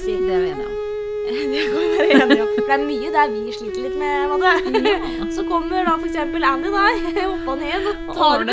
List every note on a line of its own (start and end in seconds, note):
0.00 0.52 F#4
0.52 3.67 G#4
3.67 4.72 F#4
4.76 8.43 E4